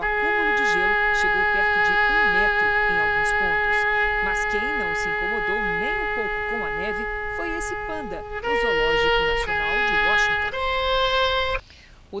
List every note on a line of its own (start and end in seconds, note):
0.01 8.42 G#4
8.42 9.46 A#4
9.46 10.51 G#4
10.52 11.57 C5